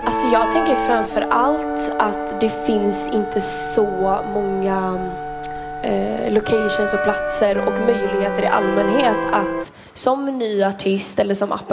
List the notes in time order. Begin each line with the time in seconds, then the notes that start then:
0.00 A3 E4 C#5 A5
0.53 G5
1.07 D4 A4 F#5
3.22 D3
6.40 F#4 D5
7.49 G3 G4 B4
8.01 F#3
8.55 E3 E4 C5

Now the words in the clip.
Alltså jag tänker framför allt att det finns inte så många eh, locations och platser och möjligheter i allmänhet att som ny artist eller som up